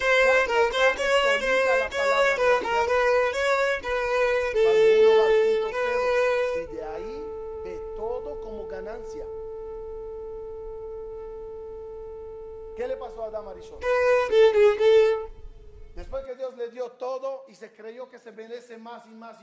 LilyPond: \new Staff \with { instrumentName = "violin" } { \time 4/4 \tempo 4 = 126 c''4 ais'8 c''8 cis''4 c''4 | cis''4 b'8 ais'8 b'4 cis''4 | b'4. a'2~ a'8 | b'2 a'2~ |
a'1~ | a'1~ | a'1~ | a'4 b'4 a'8 gis'8 a'4 | }